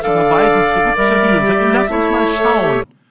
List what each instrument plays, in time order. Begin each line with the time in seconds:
0.00 bassoon D3, clarinet A4, oboe D5, flute F5
0.95 bassoon G3, clarinet A#4, flute E5
1.42 clarinet G4
1.88 bassoon A3, clarinet E4, oboe C#5
2.35 clarinet A4
2.61 clarinet G4